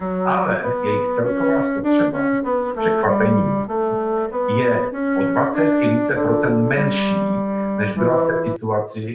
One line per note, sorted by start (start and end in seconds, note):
0.00 0.60 F#3
0.62 1.23 B3
1.23 1.83 C#4
1.83 2.12 D4
2.12 2.43 C#4
2.43 2.74 B3
2.76 3.06 A3
3.06 3.67 G3
3.67 4.29 A3
4.31 4.91 B3
4.91 5.52 C#4
5.53 6.13 D4
6.13 6.75 D3
6.75 7.95 G3
7.95 8.56 E3